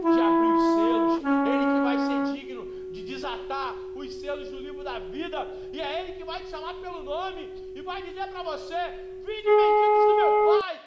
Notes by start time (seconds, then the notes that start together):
0.00 E4
1.20 C#4
2.35 F#4
9.43 G#4